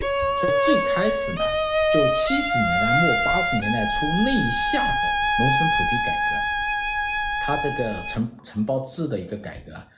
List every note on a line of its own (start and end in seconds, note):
0.01 1.36 C#5
1.36 2.26 D#5
2.26 3.61 F5
3.61 8.16 G#5